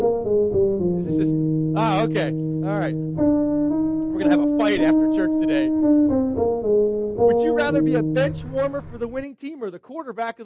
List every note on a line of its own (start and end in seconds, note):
0.00 0.24 A#3
0.24 0.50 G#3
0.52 0.79 G3
0.79 1.04 F3
1.04 3.17 D#3
3.17 3.70 D4
3.70 4.21 D#4
4.21 4.74 D4
4.78 5.82 D#4
5.82 6.08 D4
6.09 6.35 C4
6.36 6.62 A#3
6.62 7.15 G#3
7.17 7.67 A#3
7.67 8.21 D#3